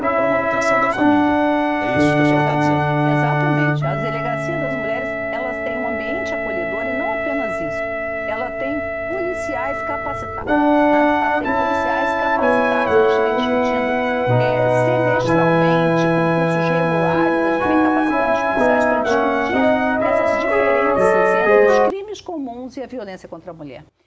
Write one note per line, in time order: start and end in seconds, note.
0.00 0.95 C#4
0.00 0.96 E4
0.00 12.34 A4
0.00 0.92 E5
0.92 3.78 D4
0.92 1.93 D4
0.92 3.78 F#5
1.95 3.81 D3
3.78 10.48 A3
3.78 10.45 C#4
3.78 10.46 E5
10.46 11.42 D4
10.46 11.43 D4
10.46 11.41 F#5
11.43 12.40 C#4
11.43 14.29 E4
11.43 12.39 A5
12.34 13.29 C#5
12.40 12.88 B3
12.40 12.86 G#5
12.86 13.36 A3
12.86 15.24 F#5
13.32 14.26 B3
13.32 18.09 B4
14.26 15.22 B2
14.26 15.24 D#4
15.24 17.12 E3
15.24 17.60 E4
15.24 19.04 G#5
17.12 17.60 E4
17.60 18.09 D#4
17.60 18.07 F#4
18.09 18.57 C#4
18.09 18.56 E4
18.09 19.53 E5
18.58 19.05 B3
18.58 19.06 D#4
19.04 19.52 A#3
19.04 19.53 C#4
19.04 19.99 F#5
19.52 20.00 C4
19.52 20.00 D#4
19.52 20.47 D#5
20.00 20.96 C#4
20.00 20.48 E4
20.00 20.94 E5
20.47 20.98 G#4
20.47 21.42 C#5
20.94 21.44 F#3
20.94 21.44 A4
20.94 21.89 D#5
21.44 21.90 G#3
21.44 21.68 G#4
21.44 21.90 C5
21.68 21.90 F#4